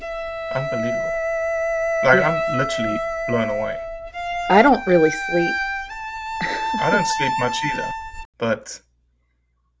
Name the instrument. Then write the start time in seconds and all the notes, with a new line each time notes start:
violin
0.00 E5
4.12 F5
4.71 G5
5.89 A5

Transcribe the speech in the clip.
Unbelievable. Like, yeah. I'm literally blown away. I don't really sleep. I don't sleep much either, but